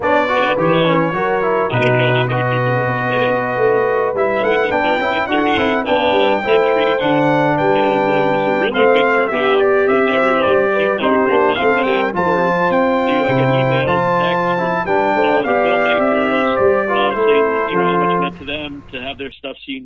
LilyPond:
<<
  \new Staff \with { instrumentName = "trumpet" } { \time 4/4 \tempo 4 = 105 d''4 cis''2 b'4 | dis''2.~ dis''16 e''8 fis''16~ | fis''16 g''4 fis''4 g''4.~ g''16~ | g''16 fis''4 g''2 f''8.~ |
f''16 e''8 d''8 e''4 d''4 c''8.~ | c''16 f''8 g''8 a''4 g''4.~ g''16~ | g''16 a''4.~ a''16 g''4 f''4 | e''4 d''4 c''2 | }
  \new Staff \with { instrumentName = "horn" } { \time 4/4 cis''8 b'4. ais'4 fis'4 | b'1~ | b'4~ b'16 a'4 b'4 c''8.~ | c''4~ c''16 b'2 c''8.~ |
c''16 g'4. c''4 b'8 g'8.~ | g'16 a'8 ais'8 c''2~ c''8.~ | c''2 b'8 c''8 d''4~ | d''8 c''4 b'8 a'2 | }
  \new Staff \with { instrumentName = "trombone" } { \time 4/4 d'8 fis'8 g'8 cis'8 fis'8 e'8 dis'4 | fis'2.~ fis'16 e'8.~ | e'16 d'8 e'8 fis'8 e'8 d'4 e'8.~ | e'16 d'2. c'8.~ |
c'16 g'2. dis'8 d'16~ | d'16 c'4 f'2 e'8.~ | e'16 f'4~ f'16 e'8 d'4 g'4~ | g'4. f'8 e'4 f'4 | }
  \new Staff \with { instrumentName = "tuba" } { \time 4/4 b4 e4 fis4 b,4~ | b,4 b4~ b16 a4 g8 a16~ | a16 b8 cis'8 d'8 c'8 b8 g8 a8.~ | a16 d4 g2 a8.~ |
a16 b4 c'4 g4 c'8 ais16~ | ais16 a8 g8 f4 c'4 c8.~ | c16 f4.~ f16 g8 a8 b4 | c'4 g4 a4 f4 | }
>>